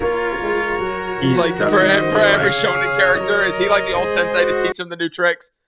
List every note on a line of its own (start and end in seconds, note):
0.00 0.35 A#3
0.00 0.78 F4
0.00 1.96 A#4
0.00 1.57 C#5
0.41 0.79 G#3
0.78 1.18 F#3
0.78 2.36 F#4
1.19 1.58 F3
1.59 2.38 D#3
1.59 2.36 D#5
1.98 2.37 C5
2.36 3.16 C#3
2.36 3.16 G#4
2.36 3.94 C#5
2.36 3.14 F5
3.14 3.95 F#3
3.14 3.96 A#4
3.14 4.72 D#5
3.94 4.72 G#3
3.94 4.35 G#4
3.94 4.72 C5
4.35 4.72 F#4